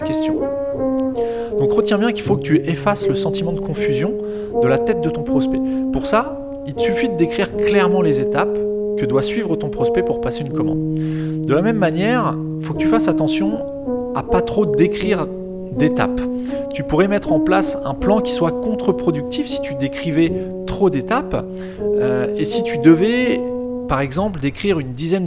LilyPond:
\new Staff \with { instrumentName = "tuba" } { \time 4/4 \tempo 4 = 80 dis'8 cis'8 c'8 ais8 gis4 cis4 | g4 gis4 ais4 c'4 | cis'4 ais4 gis2~ | gis4 ais4 dis2~ |
dis4 dis'4 cis'8 b8 ais8 gis8 | fis4 b4 cis'4 dis'8 cis'8 | b2 cis'4 fis4~ | fis4 gis4 ais4 b4 | }